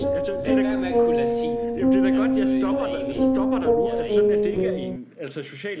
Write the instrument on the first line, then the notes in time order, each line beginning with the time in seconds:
tuba
0.00 C#4
0.47 C4
0.90 A#3
1.81 C4
2.70 C#4
3.17 C4
3.64 A#3
4.07 G#3
4.54 F#3